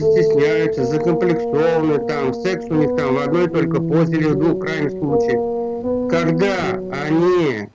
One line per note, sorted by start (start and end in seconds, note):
0.00 0.77 A3
0.77 2.72 A#3
2.72 3.50 B3
3.50 4.28 E3
4.29 5.07 F#3
5.08 5.83 A#3
5.83 6.61 B3
6.61 7.39 F#3